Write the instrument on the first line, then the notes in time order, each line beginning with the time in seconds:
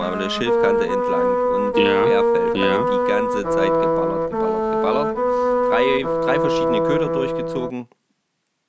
bassoon
0.00 G#3
0.44 A#3
0.86 B3
1.72 A#3
2.56 B3
3.42 E3
4.31 A3
5.14 B3
6.02 E3